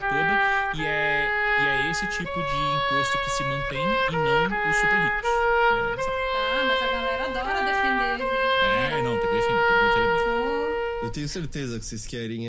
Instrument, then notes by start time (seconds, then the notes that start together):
oboe
0.00 G4
0.78 G#4
2.25 C#5
3.74 C5
4.11 A#4
4.49 G#4
5.23 A#4
5.97 C5
7.44 G4
8.19 C5
8.90 A#4